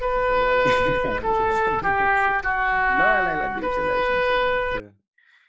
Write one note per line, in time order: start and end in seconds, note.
0.00 1.20 B4
1.22 1.82 A4
1.82 2.42 G4
2.43 3.62 F#4
3.62 4.80 B4